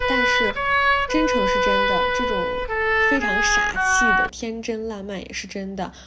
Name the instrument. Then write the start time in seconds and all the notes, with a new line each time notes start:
oboe
0.00 B4
0.55 C#5
1.08 B4
2.68 A4
3.19 G#4
3.74 F#4